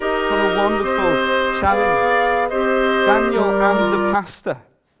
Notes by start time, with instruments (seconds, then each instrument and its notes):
0.00 bassoon D#4, clarinet G4, oboe A#4, flute D#5
0.82 bassoon C4, oboe C5
1.65 bassoon B3, clarinet G#4, oboe D5, flute F5
2.48 bassoon C4, clarinet G4, oboe C5, flute D#5
3.32 bassoon G3, oboe A#4, flute D5
3.76 clarinet F4